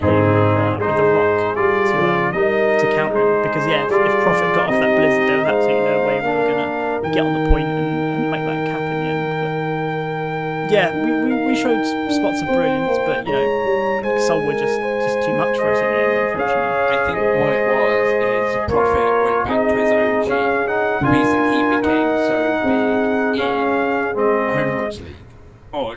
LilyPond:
<<
  \new Staff \with { instrumentName = "trumpet" } { \time 4/4 \tempo 4 = 77 gis'4 c''4 d''4 dis''4 | c''4 d''4 dis''4 f''4~ | f''4 g''2.~ | g''2~ g''8 f''8 g''4~ |
g''4 ais''4 gis''2 | dis''4 f''4 dis''2 | cis''4 dis''4 f''8 fis''8 gis''4 | fis''2 f''4 dis''4 | }
  \new Staff \with { instrumentName = "horn" } { \time 4/4 dis'4 gis'2 ais'4 | gis'2 g'4 c''4 | ais'1~ | ais'1 |
c''4 cis''4 c''8 ais'8 c''4~ | c''4 cis''4 c''2 | ais'4 gis'2 ais'4~ | ais'4 gis'2. | }
  \new Staff \with { instrumentName = "trombone" } { \time 4/4 c'4 dis'4 f'4 dis'4~ | dis'4 f'4 dis'2 | d'4 dis'2.~ | dis'1~ |
dis'1 | gis'1 | f'4 dis'4 cis'8 dis'8 f'4 | dis'2 cis'4 c'4 | }
  \new Staff \with { instrumentName = "tuba" } { \time 4/4 gis,4 gis4 g8 f8 g4 | gis4 g8 f8 c'4 gis4 | ais4 dis2.~ | dis2 dis'4. d'8 |
c'8 ais8 gis8 g8 gis2~ | gis4 cis'4 gis2 | ais4 c'4 cis'4 d'4 | dis'4 c'4 cis'4 gis4 | }
>>